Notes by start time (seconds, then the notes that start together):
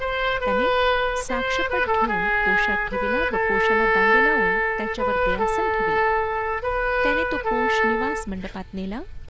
0.00 C5
0.40 B4
1.28 C5
1.69 B4
1.87 A4
2.07 G#4
2.91 B4
3.31 A4
4.98 B4
5.38 A4
6.62 B4
7.44 A4